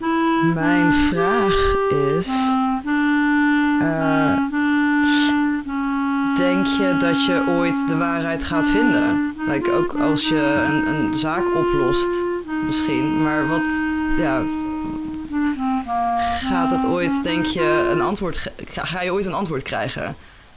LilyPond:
\new Staff \with { instrumentName = "clarinet" } { \time 4/4 \tempo 4 = 106 e'4 d'4 g'2 | c'4 d'2 cis'4 | d'2 cis'2~ | cis'2. d'4~ |
d'8 dis'8 f'8 d'8 dis'2 | f'2 dis'2~ | dis'2. d'8 c'8 | ais4 c'4 cis'8 dis'8 f'4 | }